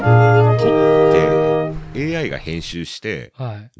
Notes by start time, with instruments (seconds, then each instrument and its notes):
0.00 tuba A#2, trombone D4, violin G#4, clarinet F5
0.45 clarinet D#5
0.56 tuba D#3, trombone A#3, violin G4